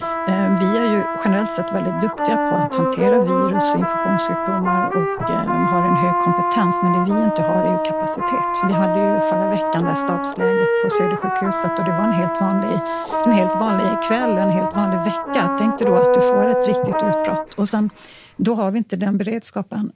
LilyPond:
\new Staff \with { instrumentName = "trombone" } { \time 4/4 \tempo 4 = 110 e'1 | d'4 c'8 b8 c'8 d'8 e'4~ | e'8 f'8 g'8 e'8 f'2~ | f'4 dis'2 f'4 |
dis'2 cis'4 ais'4 | gis'8 fis'8 e'2. | dis'4 e'4 dis'4 e'4 | cis'4 b2 dis'4 | }